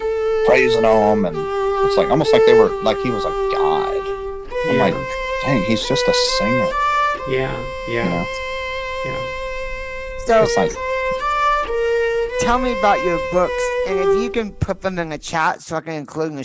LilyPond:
\new Staff \with { instrumentName = "viola" } { \time 4/4 \tempo 4 = 134 a'2. g'4~ | g'4 a'4 g'2~ | g'2 b'4 c''4~ | c''4 b'4 c''4 d''4 |
c''1~ | c''2. ais'4 | c''4 d''4 ais'4. b'8 | c''2 b'4 g'4 | }